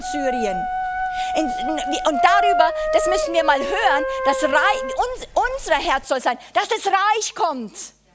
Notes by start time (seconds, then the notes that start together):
0.00 F#5
2.09 F5
2.67 D#5
3.23 C#5
3.83 C5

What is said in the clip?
Syrien. und darüber, das müssen wir mal hören, das Reich, uns, unser Herz soll sein, dass das Reich kommt